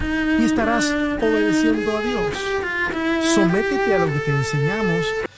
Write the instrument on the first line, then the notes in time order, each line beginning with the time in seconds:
cello
0.00 D#4
0.61 D4
1.20 D#4
1.73 G#4
2.34 G4
2.62 F4
2.92 E4
3.49 G4
4.07 A4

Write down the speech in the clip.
y estarás obedeciendo a Dios. Sométete a lo que te enseñamos